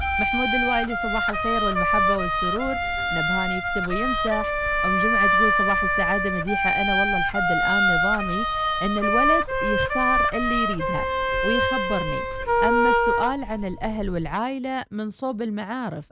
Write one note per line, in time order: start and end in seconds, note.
0.00 0.86 G5
0.89 1.32 F5
1.32 1.75 D#5
1.75 2.17 D5
2.17 2.58 D#5
2.58 3.87 F5
3.89 4.30 D#5
4.30 6.44 D5
6.46 7.32 G5
7.33 8.18 F5
8.18 9.01 D#5
9.01 9.44 D5
9.47 9.89 C5
9.89 10.32 D5
10.32 10.75 D#5
10.79 12.46 C5
12.46 13.32 A#4